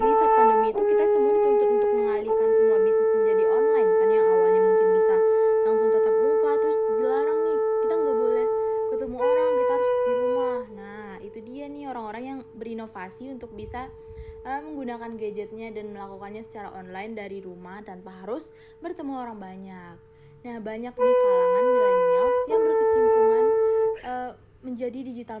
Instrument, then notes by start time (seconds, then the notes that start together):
horn
0.00 A4
0.75 G#4
2.26 A4
9.18 B4
10.67 A4
20.97 B4
22.50 A4